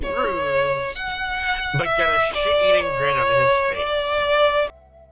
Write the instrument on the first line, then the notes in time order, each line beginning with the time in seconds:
violin
0.03 C#5
0.95 F#5
1.85 E5
2.34 D5
2.80 C#5
3.74 D5